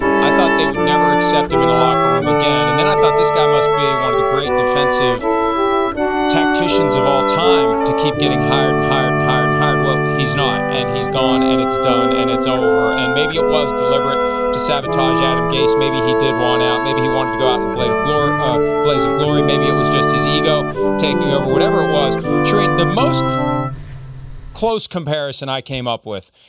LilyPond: <<
  \new Staff \with { instrumentName = "oboe" } { \time 4/4 \tempo 4 = 81 a'4 d''4 e''4 fis''4 | e''2 d''4 e''4 | fis''4 e''4. d''4.~ | d''2. e''4~ |
e''4 f''4 e''2 | d''4 cis''2. | d''4 e''4 d''2 | b'4 c''4 d''4 e''4 | }
  \new Staff \with { instrumentName = "saxophone" } { \time 4/4 e'4 a'4 b'8 cis''8 d''4~ | d''4 cis''4 b'4 a'8 g'8 | fis'4 b'4 a'4 fis'4~ | fis'2 g'2~ |
g'4 a'4 b'2 | gis'4 a'2.~ | a'4. g'8 fis'2 | d'4 g'4 f'4 e'8 d'8 | }
  \new Staff \with { instrumentName = "saxophone" } { \time 4/4 cis'4 d'4 g'4 a'4~ | a'4. g'8 fis'4 e'4 | d'2 cis'4 a4~ | a2 b4 c'4~ |
c'2 b2 | e'1 | a8 d'4 cis'8 a2 | g4. a8 b4 c'4 | }
  \new Staff \with { instrumentName = "tuba" } { \time 4/4 g4 f4 e4 d4 | a2 b4 cis'4 | d'4 g4 a4 d4~ | d2 g4 c'4 |
b4 a4 gis2 | e4 a2~ a8 g8 | fis8 d8 a4 d2 | g8 f8 e4 d4 c4 | }
>>